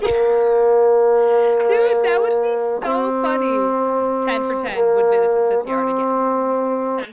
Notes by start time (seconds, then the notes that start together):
0.00 A#3
2.84 C4
4.72 A#3
5.65 C4